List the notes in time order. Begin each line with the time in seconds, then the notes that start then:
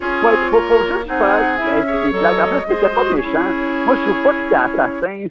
0.00 C#4 F4 G#4 C#5
0.26 C4
0.51 A#3 A#4
1.05 C4 D#4 G#4 F#5
1.57 C#4 E4 E5
1.86 G#4 C#5
2.10 F#3 A4 D#5
2.66 G#3 G#4 C5
2.92 F#4
3.16 C#4 E4 G#4 C#5